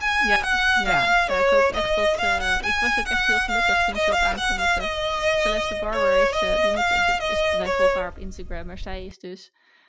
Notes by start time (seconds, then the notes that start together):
0.00 G#5
0.43 F#5
0.85 F5
1.28 C#5
1.73 D#5
2.18 F5
2.40 F#5
2.63 G#5
3.05 F#5
3.48 F5
3.95 D#5
4.12 F5
4.37 F#5
4.58 F5
4.80 D#5
5.93 C#5
6.32 D#5
6.76 F5
7.19 D#5
7.65 C#5